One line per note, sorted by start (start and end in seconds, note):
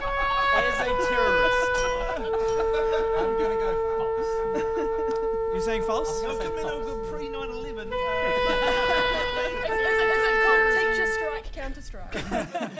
0.00 0.85 C#5
0.85 2.17 B4
2.17 7.90 A4
7.90 9.67 B4
9.67 11.43 A4